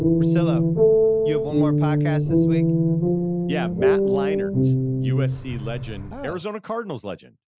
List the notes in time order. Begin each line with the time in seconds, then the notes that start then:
0.00 E3
0.75 A3
1.49 D3
2.29 E3
3.00 F3
3.79 G3
4.53 C3